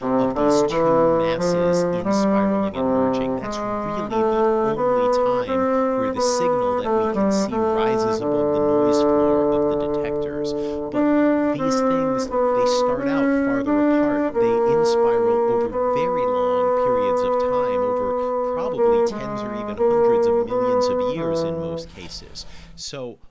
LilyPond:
\new Staff \with { instrumentName = "bassoon" } { \time 4/4 \tempo 4 = 88 c8 d8 e4 f4 g4 | c4 gis4 a4 b4 | c'4 b4 a8 g8 a4 | d1 |
d'4 c'4 b4 cis'4 | d'4 ais2 b4~ | b2.~ b8 ais8 | gis4 ais4 b4 e4 | }